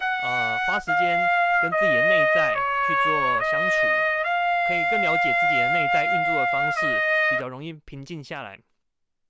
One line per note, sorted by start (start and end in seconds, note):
0.00 0.82 F#5
0.87 1.71 F5
1.71 2.55 D#5
2.55 3.39 C#5
3.39 4.23 D#5
4.23 6.76 F5
6.76 7.39 D#5